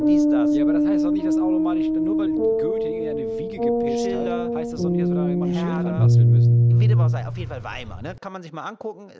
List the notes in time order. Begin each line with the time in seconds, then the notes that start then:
0.00 D4
1.17 D#4
2.36 A3
3.56 A#3
4.77 F3
5.97 A#2